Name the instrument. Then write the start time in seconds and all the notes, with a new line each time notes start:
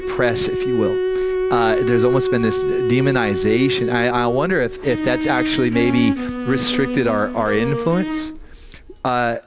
viola
0.00 F#4
4.83 D#4
5.72 C#4
6.16 B3
7.46 A#3
7.91 D#4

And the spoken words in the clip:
press, if you will, uh, there's almost been this demonization. I, I wonder if, if that's actually maybe restricted our, our influence uh,